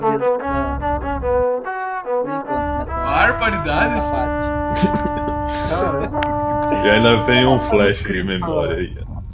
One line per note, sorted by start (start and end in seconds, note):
0.00 0.19 A3
0.19 0.39 B3
0.40 0.80 C#4
0.80 1.01 D4
1.02 1.21 C#4
1.21 1.62 B3
1.65 2.04 F#4
2.04 2.24 B3
2.24 2.45 C#4
2.45 2.86 D4
2.87 3.68 E4
3.69 5.73 D4
5.73 6.11 C#4
6.11 7.74 D4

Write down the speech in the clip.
vez nessa. Por enquanto, nessa, Barbaridade. nessa parte. Caramba! E ainda vem um flash de memória aí.